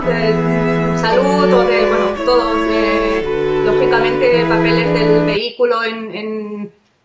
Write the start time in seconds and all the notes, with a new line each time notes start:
0.00 E3 B3 G#4 E5
1.08 F#3 F#4 A4 D5
1.61 G#3 B4
2.15 A3 E4 C#5
2.72 A4
3.21 D3 F#4 B4
4.31 E3 E4 G#4
4.83 D4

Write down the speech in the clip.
De mm, salud o de, bueno, todo. lógicamente, papeles del vehículo en